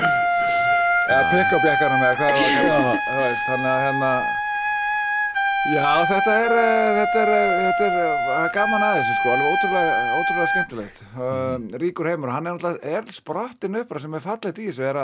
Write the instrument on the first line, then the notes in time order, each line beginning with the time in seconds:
trumpet
0.00 F5
1.08 G5
2.15 G#5
5.34 G5
6.43 F5
8.55 G5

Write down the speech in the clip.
eða pick-up jakkanum eða hvað það var þú veist, þannig að hérna já, þetta er eh, þetta er, eh, þetta er eh, gaman að þessu sko, alveg ótrúlega, ótrúlega skemmtilegt. Um, ríkur heimur hann er náttúrulega er sprottin uppra sem er fallegt í þessu er